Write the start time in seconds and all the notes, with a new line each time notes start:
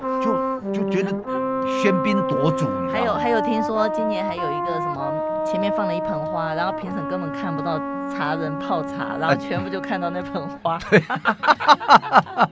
0.00 C4
0.61 G3
1.23 C4
3.11 D4
3.74 D#4
4.36 F4
4.98 D#4
6.87 C#4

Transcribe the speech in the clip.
就。就觉得喧宾夺主，还有还有听说今年还有一个什么，前面放了一盆花，然后评审根本看不到茶人泡茶，然后全部就看到那盆花。